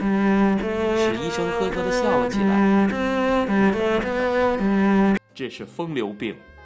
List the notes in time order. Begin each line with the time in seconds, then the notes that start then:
0.00 G3
0.61 A3
1.15 A#3
1.74 B3
2.32 G3
2.91 C4
3.47 G3
3.73 A3
4.03 B3
4.58 G3